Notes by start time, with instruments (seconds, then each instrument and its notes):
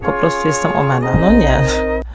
0.00 tuba C#4, trombone F4, horn G#4, trumpet C#5
1.00 tuba C4, trombone D#4, trumpet D#5
1.54 horn A#4